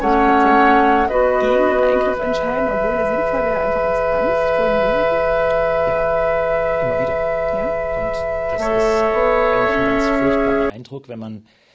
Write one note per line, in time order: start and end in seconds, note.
0.00 1.08 A3
0.00 1.08 C#4
0.00 1.07 C#5
0.00 1.07 F#5
1.07 2.16 B3
1.07 2.15 F#4
1.07 8.58 B4
1.07 2.15 D#5
2.15 8.57 E3
2.15 8.58 G#4
2.15 10.70 E5
8.57 9.11 A3
8.57 10.19 A4
8.57 10.70 C#5
9.12 9.66 B3
9.67 10.70 C#4
10.19 10.70 G#4